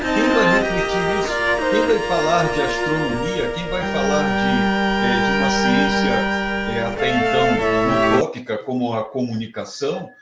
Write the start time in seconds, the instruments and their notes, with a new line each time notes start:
0.00 cello C4 D#4, violin D#5 A5
0.33 cello F4
0.61 cello A#3 G4, violin A#5
1.27 cello F4, violin D5
1.57 cello D#4, violin C5
1.91 cello F4, violin D5
3.17 cello A#4
3.79 cello G3, violin G5
6.95 cello A3 A4, violin F5
7.58 cello A2, violin C#5 E5
7.90 cello G4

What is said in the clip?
Quem vai refletir isso? Quem vai falar de astronomia? Quem vai falar de, é, de uma ciência é, até então utópica como a comunicação?